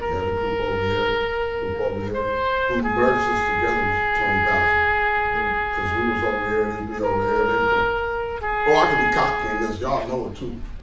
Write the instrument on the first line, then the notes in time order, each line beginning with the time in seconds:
oboe
0.00 A#4
2.13 C5
2.82 G#4
7.03 A#4
8.41 G#4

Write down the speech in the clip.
You had a group over here, group over here. Who merged us together was Toni Basil. Because mm. we was over here, they'd be over here, they'd come. Oh, I could be cocky in this, y'all know it too.